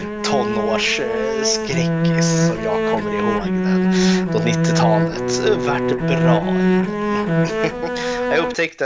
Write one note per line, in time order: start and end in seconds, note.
0.00 0.83 G#3
0.83 1.69 A3
1.72 2.55 E3
2.55 2.98 A3
2.99 3.42 G#3
3.42 4.26 F#3
4.26 5.12 E3
5.13 5.98 B2
5.99 6.41 E3
6.41 6.84 F#3
6.85 7.27 G#3
7.27 7.48 E3
7.48 7.69 A3
7.70 8.54 B3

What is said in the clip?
tonårsskräckis eh, som jag kommer ihåg den. Då 90-talet vart bra igen. jag upptäckte